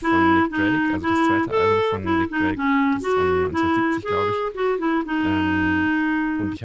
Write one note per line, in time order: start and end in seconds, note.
0.02 0.49 E4
0.49 1.00 D#4
1.00 1.48 E4
1.48 1.99 A4
2.03 2.28 E4
2.29 2.54 D#4
2.54 3.00 C#4
3.00 3.50 F#4
3.50 4.01 E4
4.02 4.52 G#4
4.54 4.78 F#4
4.78 5.03 E4
5.05 6.56 D#4